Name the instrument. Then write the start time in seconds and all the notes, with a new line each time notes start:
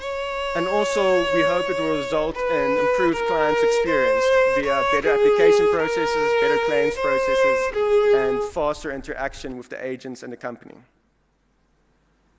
violin
0.00 C#5
2.34 B4
3.12 A#4
3.85 C5
4.63 C#5
5.03 G#4
5.79 A#4
6.95 C5
7.73 G#4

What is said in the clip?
And also, we hope it will result in improved clients' experience via better application processes, better claims processes, and faster interaction with the agents and the company.